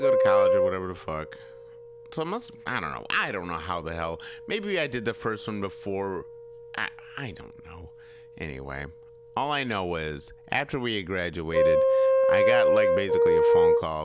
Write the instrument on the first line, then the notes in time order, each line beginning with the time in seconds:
horn
0.00 C5
0.77 A#4
11.52 C5
13.07 A#4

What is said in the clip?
go to college or whatever the fuck. So I must I don't know. I don't know how the hell. Maybe I did the first one before. I I don't know. Anyway, all I know is after we had graduated, I got like basically a phone call